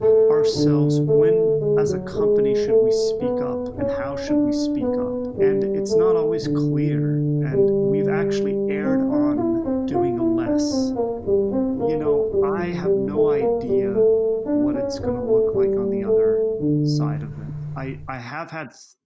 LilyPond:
\new Staff \with { instrumentName = "tuba" } { \time 4/4 \tempo 4 = 112 a4 d4 a4 gis8 fis8 | gis4 a4 b4 cis'4 | d'4 b4 g4 a4 | d2 g2~ |
g8 c'8 d'8 e'8 c'8 f'8 e'8 d'8 | c'8 ais8 g8 c'8 ais8 a8 g8 f8 | g8 a8 ais8 g8 a4 d'8 cis'8 | b8 a8 g4 a4 d4 | }